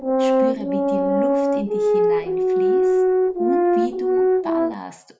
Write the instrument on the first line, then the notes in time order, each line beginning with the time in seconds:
horn
0.00 C4
0.57 C#4
1.66 G#4
2.25 F#4
3.34 F4
3.91 F#4
4.43 E4